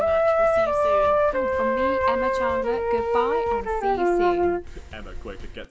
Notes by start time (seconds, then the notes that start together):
0.00 E5
0.66 D5
1.33 C5
2.63 A#4
3.65 A4
3.80 G4
3.97 F4